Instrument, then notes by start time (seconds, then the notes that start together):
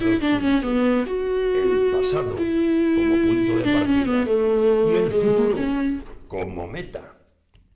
viola
0.00 E4
0.20 D4
0.40 C#4
0.62 B3
1.06 F#4
2.37 E4
3.64 D4
3.85 C#4
4.06 B3
4.26 A3
5.11 G#3
5.56 C#4